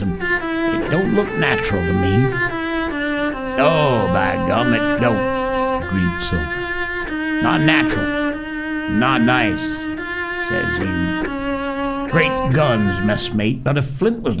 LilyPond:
\new Staff \with { instrumentName = "cello" } { \time 4/4 \tempo 4 = 144 g'8 f'8 e'4 f'8 g'8 a'4 | g'4. f'8 e'4 d'4 | c'2. d'4 | c'2 f'2~ |
f'4 dis'2 d'4 | dis'1 | f'2 dis'4 cis'4~ | cis'4 c'4 f'2 | }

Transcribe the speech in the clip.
and it don't look natural to me. No, by gum, it don't, agreed Silver. Not natural, not nice, says you. Great guns, messmate, but if Flint was